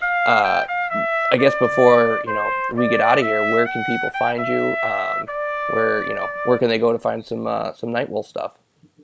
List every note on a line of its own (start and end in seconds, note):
0.00 0.44 F5
0.44 0.67 G5
0.68 0.90 F5
0.90 1.36 E5
1.37 2.26 D5
2.26 2.72 C5
2.76 3.21 D5
3.21 3.65 E5
3.65 4.11 F#5
4.13 4.36 G5
4.37 5.27 E5
5.27 6.65 D5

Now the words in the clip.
uh, I guess before you know we get out of here, where can people find you? Um, where you know where can they go to find some uh, some Nightwolf stuff?